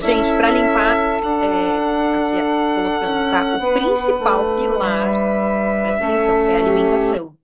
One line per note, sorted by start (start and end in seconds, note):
0.00 1.21 C#4
0.00 1.20 E4
0.00 3.60 A4
0.00 1.21 E5
1.20 6.00 D4
1.20 3.00 D4
1.20 4.83 F#5
3.00 3.59 C#4
3.59 4.19 B3
3.59 5.98 B4
4.19 4.79 A3
4.80 6.00 G3
4.80 7.17 E5
5.98 7.17 A3
5.98 7.17 C#4
5.98 6.58 A4
6.62 7.17 G4